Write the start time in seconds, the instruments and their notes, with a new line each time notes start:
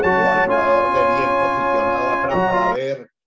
0.00 tuba F#3, trombone F#4, horn C#5, trumpet A5
0.46 tuba C#4, trombone F4, trumpet G#5
2.29 tuba F#3, trombone F#4, trumpet A#5
2.53 trombone F4